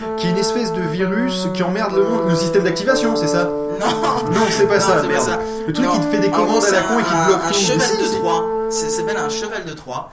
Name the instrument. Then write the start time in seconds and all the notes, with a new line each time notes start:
bassoon
0.00 A3
0.98 F#3
1.89 E3
2.85 D3
3.80 A3
5.72 D4
6.66 E4
7.61 A3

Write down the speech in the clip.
qui est une espèce de virus qui emmerde le monde. Le système d'activation, c'est ça? Non, Non, c'est pas Non, ça, pas. Le truc Non. qui te fait des En commandes gros, à la con et qui te bloque un tout. cheval de. Troie. C'est s'appelle un cheval de Troie.